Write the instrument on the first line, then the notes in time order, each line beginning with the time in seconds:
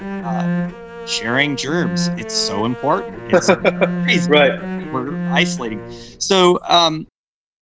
cello
0.00 G3
0.23 F3
0.69 A#3
1.69 F3
2.18 A3
2.65 A#3
3.15 A#2
3.59 F3
4.60 F#3
4.82 D#3
5.09 F3
5.59 A#2